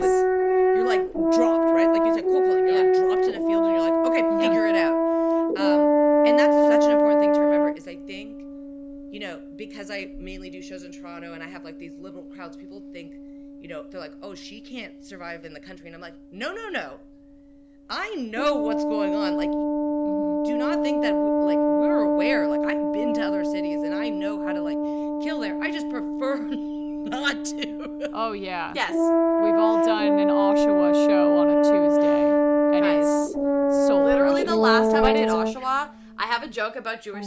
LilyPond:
\new Staff \with { instrumentName = "horn" } { \time 4/4 \tempo 4 = 54 fis'4 e'4 fis'4 e'4~ | e'4 d'2 cis'4~ | cis'1~ | cis'1~ |
cis'8 d'2.~ d'8~ | d'1~ | d'2 e'4 d'4~ | d'2 cis'4 a4 | }